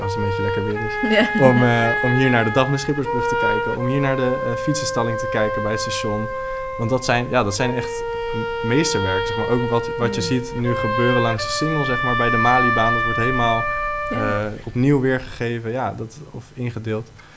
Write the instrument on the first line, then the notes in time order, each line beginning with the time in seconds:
oboe
0.00 A#4
0.74 G#4
3.03 A#4
3.78 C5
7.58 A#4
10.64 C5
11.36 D5